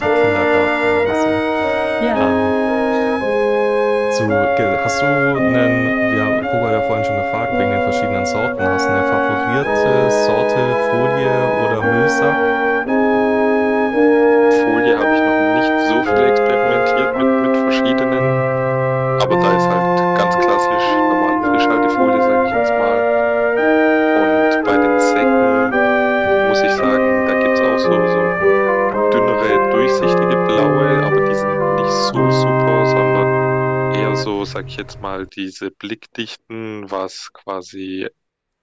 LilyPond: <<
  \new Staff \with { instrumentName = "trumpet" } { \time 4/4 \tempo 4 = 56 f''4 fis''4 gis''2 | f''4 dis''4 f''2 | fis''4 gis''2 g''4 | gis''2 g''4 f''4 |
e''2 a''2 | f''2 g''4 f''4 | g''4 dis''4 d''4 c''4 | d''2 c''2 | }
  \new Staff \with { instrumentName = "horn" } { \time 4/4 ais'2 gis'8 ais'8 c''4 | cis''4 dis''4 cis''2~ | cis''4 b'2 ais'4 | gis'4 ais'2 c''4~ |
c''1 | ais'8 c''8 d''4 dis''4 b'8 c''8 | d''4 c''4. b'8 c''4~ | c''4 b'4 g'2 | }
  \new Staff \with { instrumentName = "trombone" } { \time 4/4 d'4 dis'2 gis'4~ | gis'1 | cis'4 dis'4 e'8 dis'8 cis'4 | dis'4 ais4 dis'4 gis'4 |
g'2 f'2~ | f'4 ais'2 gis'4 | g'2 gis'8 g'16 f'16 dis'8 f'16 g'16 | gis'4 g'8 f'8 dis'2 | }
  \new Staff \with { instrumentName = "tuba" } { \time 4/4 ais4 dis'8 cis'8 c'4 gis4 | cis'4 c'4 cis'4 b4 | ais4 gis2 ais4 | c'4 d'4 dis'4 gis8 ais8 |
c'4 c4 f4 f'8 dis'8 | d'8 c'8 ais4 dis'4 d'8 c'8 | b8 g8 c'4 f8 g8 gis8 g8 | f8 d8 g4 c2 | }
>>